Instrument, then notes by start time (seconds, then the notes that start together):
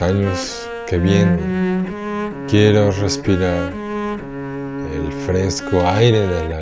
cello
0.00 C#4
0.23 C4
0.47 A#3
0.95 F3
1.38 F#3
1.89 G#3
2.31 C#3
3.26 C#4
3.72 G#3
4.20 C#3
5.59 C#4
6.03 A#3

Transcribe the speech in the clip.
años que vienen, quiero respirar el fresco aire de la